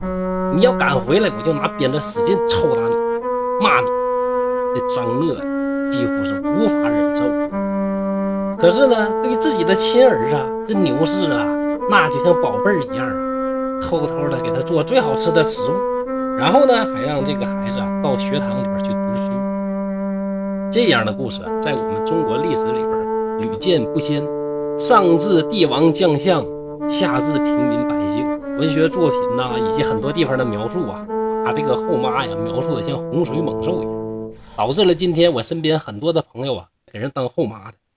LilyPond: \new Staff \with { instrumentName = "bassoon" } { \time 4/4 \tempo 4 = 56 fis4 gis4 ais4 b4~ | b4 cis'4 d'4 g4 | a2 d'4 b4 | c'4 e4 a8 b8 c'4 |
g1 | a2 d2~ | d4 d'4. cis'8 b8 a8 | gis4 a4 e4 a,4 | }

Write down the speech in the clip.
你要敢回来，我就拿鞭子使劲抽打你，骂你。这张讷呀，几乎是无法忍受。可是呢，对自己的亲儿子啊，这牛氏啊，那就像宝贝儿一样啊，偷偷的给他做最好吃的食物。然后呢，还让这个孩子啊到学堂里边去读书。这样的故事，在我们中国历史里边屡见不鲜。上至帝王将相，下至平民百姓，文学作品呐，以及很多地方的描述啊，把这个后妈呀描述的像洪水猛兽一样，导致了今天我身边很多的朋友啊，给人当后妈的，